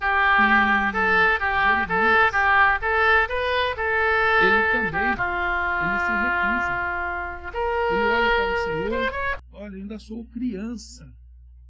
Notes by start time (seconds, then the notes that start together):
0.00 G4
0.93 A4
1.39 G4
1.88 A4
2.32 G4
2.81 A4
3.28 B4
3.76 A4
4.92 G4
5.17 F4
7.53 A#4
8.90 C5
9.11 C#5